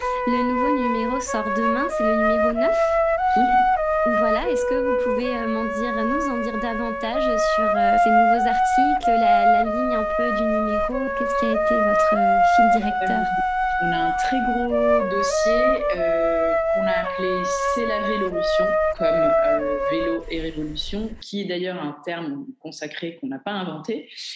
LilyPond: \new Staff \with { instrumentName = "flute" } { \time 4/4 \tempo 4 = 95 b'2 cis''4 dis''4 | e''4 fis''4 dis''4 b'4~ | b'16 cis''2. dis''8.~ | dis''16 f''4 fis''4 f''4 dis''8.~ |
dis''4~ dis''16 cis''4 dis''4 f''8.~ | f''16 fis''2. d''8 cis''16~ | cis''16 dis''8. d''16 e''4.~ e''16 cis''4~ | cis''4 dis''4 e''4 cis''4 | }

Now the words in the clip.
Le nouveau numéro sort demain, c'est le numéro 9. Oui. Voilà, est-ce que vous pouvez euh, m'en dire, nous en dire davantage sur euh, ces nouveaux articles, la, ligne un peu du numéro? Qu'est-ce qui a été votre euh, fil directeur? On a un très gros dossier euh, qu'on a appelé C'est la Vélorussion, comme euh, vélo et révolution, qui est d'ailleurs un terme consacré qu'on n'a pas inventé.